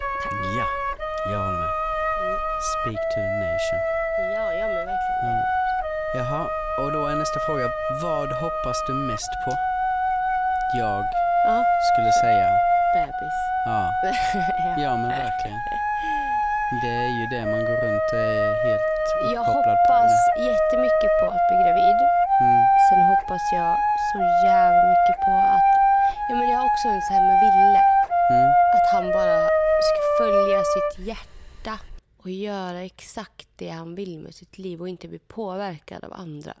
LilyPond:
\new Staff \with { instrumentName = "flute" } { \time 4/4 \tempo 4 = 62 cis''4 dis''2 e''4~ | e''4 fis''4 dis''2~ | dis''4. fis''2 f''8~ | f''4. fis''2~ fis''8 |
gis''2 dis''2 | f''4 dis''4 f''4 g''4 | gis''4 f''4 g''4 gis''4 | g''4 f''4 dis''4 d''4 | }